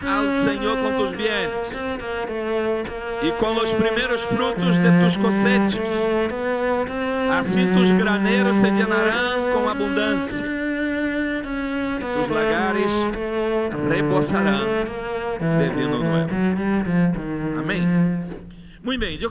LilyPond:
\new Staff \with { instrumentName = "cello" } { \time 4/4 \tempo 4 = 105 cis'4 c'4 ais4 c'8 ais8 | a4 ais4 a4 ais4 | f4 g4 a4 b4 | c'4 fis4 g4. a8 |
b4 cis'4 d'2 | cis'4 b8 a8 gis4 a4 | d4 g8 a8 ais4 e8 d8 | e8 fis8 g8 f8 dis4 f4 | }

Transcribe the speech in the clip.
al Senhor com tus bienes e com os primeiros frutos de tus cosechas. Assim tus graneiros se llenarão com abundância, e tus lagares rebosarão de vinho novo. Amém? Muito bem, eu